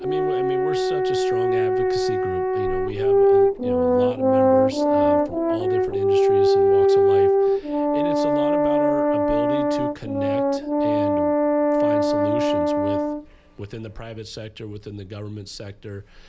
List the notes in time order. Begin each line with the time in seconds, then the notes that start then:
0.00 F#4
2.94 G4
3.59 B3
4.15 C4
4.70 D4
5.31 E4
5.59 F#4
5.91 G4
7.62 D4
10.03 C#4
10.61 D4